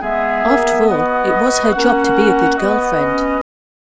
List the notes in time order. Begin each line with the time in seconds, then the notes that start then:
0.00 G#3 B3 G#4 E5
0.44 A#3
0.87 B3 F#4 D#5
1.72 A#3 C#4 F#5
2.57 B3 D#5
3.00 C#4